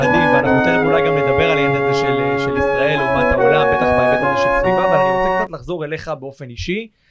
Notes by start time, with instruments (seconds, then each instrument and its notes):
0.00 tuba B3, trombone D4, horn B4, trumpet G#5
0.43 tuba C4, trombone D#4, horn A4, trumpet F#5
0.65 horn G#4
0.84 trombone C#4, tuba C#4, trumpet F5
1.67 tuba C#3
2.54 tuba C#4, trumpet G#5
2.96 trombone E4, horn C#5
3.15 tuba B3
3.37 tuba A#3, trombone F#4, trumpet F#5
3.58 trumpet G#5
3.78 tuba B3, horn D#5
4.19 tuba C#4, trombone F4, horn C#5
4.63 tuba F#3, trombone F#4, trumpet A#5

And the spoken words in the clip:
מדהים, ואנחנו תכף אולי גם נדבר על העניין הזה של, של ישראל לעומת העולם, בטח בהיבט הזה של סביבה, אבל אני רוצה קצת לחזור אליך באופן אישי.